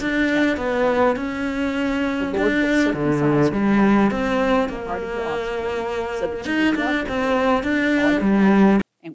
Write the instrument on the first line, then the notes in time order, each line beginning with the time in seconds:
cello
0.00 D4
0.57 B3
1.16 C#4
2.37 D4
2.93 D3
3.52 G3
4.10 C4
4.68 A#3
6.45 D#4
6.75 D4
7.08 C4
7.63 D4
8.21 G3